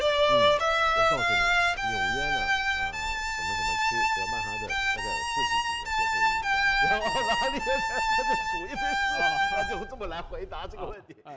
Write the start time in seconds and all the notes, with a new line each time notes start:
0.00 D5
0.59 E5
1.17 F5
1.77 G5
2.92 A5
4.68 G5
4.97 A#5
5.85 A5
6.42 G5
7.00 A#5
7.59 A5
8.74 G5